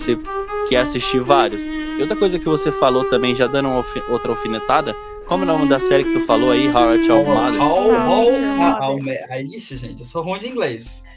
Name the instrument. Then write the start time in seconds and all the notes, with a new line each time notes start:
viola
0.00 D#4
0.25 G4
0.48 G#4
0.73 D4
1.00 G4
1.26 F4
1.50 D#4
2.45 G4
3.43 G#4
5.31 C#4
5.77 F#4
6.03 E4
6.28 D4
6.76 E4
7.24 D4
7.76 B3
8.26 C#4